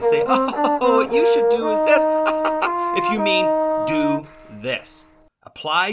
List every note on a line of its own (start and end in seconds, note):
0.00 0.24 A#3
0.24 0.51 C4
0.55 0.81 D4
0.81 1.07 C4
1.08 1.60 A#3
1.60 2.64 D#4
2.64 3.16 F4
3.16 4.23 D#4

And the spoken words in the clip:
say, oh, what you should do is this. if you mean do this, apply